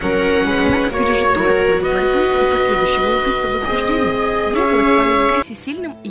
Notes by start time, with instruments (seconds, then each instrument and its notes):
0.00 double bass F#3, viola C#4 A#4, oboe F#5
0.44 double bass G#3, viola B4
0.90 double bass A#3, viola F#4 C#5, oboe C#5
1.35 double bass F#3, viola A#4
1.80 double bass B3, viola B4, oboe D#5
3.64 double bass C4, viola G#4 D#5
4.53 double bass C#4, viola C#5, oboe E5